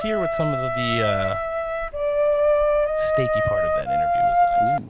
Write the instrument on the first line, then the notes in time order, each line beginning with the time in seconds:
flute
0.00 E5
1.92 D5
2.86 D#5
3.84 F5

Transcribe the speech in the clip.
hear what some of the, the uh, steaky part of that interview was like. Ooh,